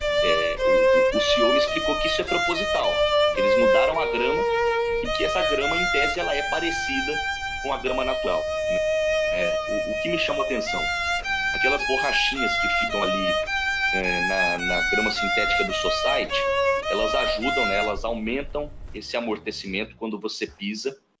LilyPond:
\new Staff \with { instrumentName = "violin" } { \time 4/4 \tempo 4 = 107 d''4 c''4 d''4 dis''4 | f''8 dis''8 d''4 c''4 ais'4~ | ais'4 dis''4 f''4 g''4~ | g''2 dis''2~ |
dis''2. f''4 | g''4 gis''4 f''4 dis''4 | g''4 gis''4 fis''4 f''4 | dis''4 cis''4 dis''4 f''4 | }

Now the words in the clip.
É, o, o CEO me explicou que isso é proposital, que eles mudaram a grama e que essa grama, em tese, ela é parecida com a grama natural. Né? É, o, o, que me chama atenção, aquelas borrachinhas que ficam ali é, na, na, grama sintética do Society, elas ajudam, né, elas aumentam esse amortecimento quando você pisa.